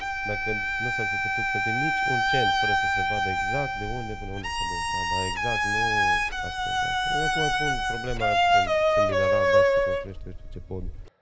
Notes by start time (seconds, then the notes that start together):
0.00 G5
4.43 A#5
5.36 G#5
6.31 F#5
8.20 F5
8.66 D#5
9.11 C#5